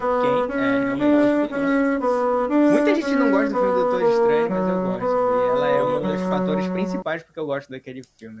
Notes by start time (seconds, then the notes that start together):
0.00 B3
0.47 C#4
0.98 D4
1.50 C#4
2.00 B3
2.49 D4
3.00 C#4
3.52 B3
3.99 A#3
4.48 F#3
4.99 B3
6.02 F#3